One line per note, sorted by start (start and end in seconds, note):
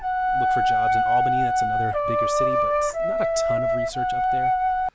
0.00 1.93 F#5
1.93 2.91 D5
2.92 3.91 E5
3.92 4.89 F#5